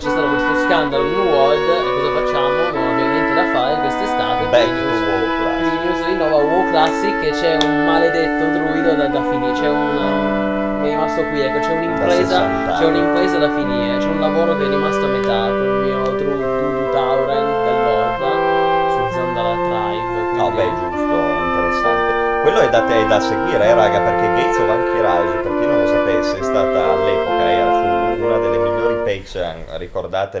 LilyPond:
<<
  \new Staff \with { instrumentName = "flute" } { \time 4/4 \tempo 4 = 66 b'4 cis''4 d''4 e''4 | fis''4 gis''2 a''4 | fis''2. e''4~ | e''2 d''2~ |
d''2 e''4 f''4 | g''4 a''2. | g''2 f''4 c''4 | d''4 e''4 f''4 d''4 | }
  \new Staff \with { instrumentName = "oboe" } { \time 4/4 fis'4 cis''4. b'8 a'4 | b'2. a'4~ | a'2 b'2 | a'4. g'8 fis'4 b'4~ |
b'2 c''2~ | c''2. d''4~ | d''4 c''8 ais'8 a'2 | b'4 c''2~ c''8 ais'8 | }
  \new Staff \with { instrumentName = "clarinet" } { \time 4/4 d'4 fis'2 e'4 | b4 e'2. | d'1~ | d'4 cis'4 d'2 |
g'2. a'4 | g'4 f'2.~ | f'4 e'4 f'2~ | f'4 g'4 f'2 | }
  \new Staff \with { instrumentName = "bassoon" } { \time 4/4 b4 ais4 b4 cis'4 | dis'4 e'2 cis'4 | d'4. cis'8 b8 a8 g4 | a4 a,4 d4 g4~ |
g2 c'8 b8 a4 | e4 f4 f'8 e'8 d'8 c'8 | ais4 c'4 f4 f'8 e'8 | d'4 c'8 ais8 a4 ais4 | }
>>